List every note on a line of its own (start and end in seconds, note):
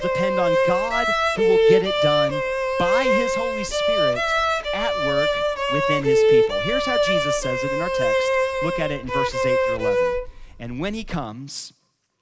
0.00 0.90 C5
0.90 1.36 E5
1.36 1.83 A4
1.85 2.30 D5
2.30 3.69 C5
3.71 4.15 D5
4.15 4.62 E5
4.64 5.55 D5
5.55 6.02 C#5
6.04 6.49 A4
6.49 7.41 D5
7.41 9.04 C5
9.07 9.30 B4
9.32 9.78 C5
9.79 10.25 B4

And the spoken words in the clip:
depend on God who will get it done by his Holy Spirit at work within his people. Here's how Jesus says it in our text. Look at it in verses 8 through 11. And when he comes,